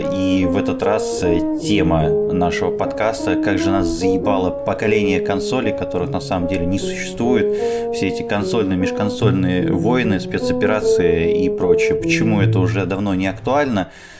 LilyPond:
\new Staff \with { instrumentName = "tuba" } { \time 4/4 \tempo 4 = 150 cis'4 c'4 ais4 dis'4 | dis4 gis2 cis'4 | dis'4 e'4 ais8 c'8 cis'4 | gis2 cis'4 cis4 |
cis'4 fis4 gis4 ais4~ | ais4 fis4 b4 b,4 | e4 fis4 b4 a4 | gis4 a4 e4 a,4 | }